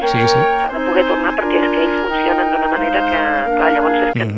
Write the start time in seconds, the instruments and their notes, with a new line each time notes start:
0.00 bassoon A#3, clarinet A#4, oboe C#5, flute G5
0.68 bassoon C4, clarinet D#4, oboe C5, flute G#5
1.38 bassoon D4, clarinet F4, oboe A#4
2.07 clarinet D#4, bassoon D#4, flute G5
2.74 bassoon G#3, oboe C5, flute F5
3.44 bassoon A#3, clarinet D4, oboe A#4
3.80 oboe G#4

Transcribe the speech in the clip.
Sí, sí. S'ha de poder tornar perquè és que ells funcionen d'una manera que, clar, llavors és que Mhm.